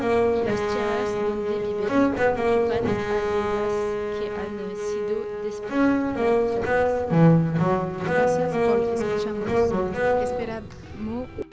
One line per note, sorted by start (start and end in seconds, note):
0.00 0.47 A#3
0.48 1.88 G#3
1.88 2.12 C#4
2.17 2.35 B3
2.35 2.83 A#3
2.86 5.69 G#3
5.70 6.15 C#4
6.15 6.62 A#3
6.65 7.10 B3
7.10 7.58 E3
7.58 8.06 F#3
8.07 8.52 B3
8.52 8.99 A#3
8.99 9.46 G#3
9.47 9.71 A#3
9.71 9.94 F#3
9.94 10.41 B3